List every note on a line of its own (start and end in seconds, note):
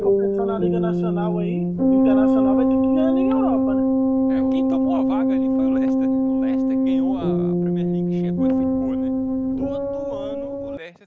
0.00 0.57 G3
0.57 1.77 F3
1.78 7.18 C4
7.21 8.37 F3
8.37 9.57 C4
9.59 10.77 C#4